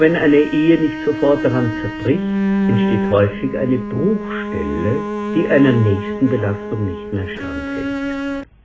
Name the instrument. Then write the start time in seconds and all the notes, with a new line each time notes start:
cello
0.00 D#4
2.10 G3
3.15 G#3
7.39 C#4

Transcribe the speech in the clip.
wenn eine Ehe nicht sofort daran zerbricht, entsteht häufig eine Bruchstelle, die einer nächsten Belastung nicht mehr standhält.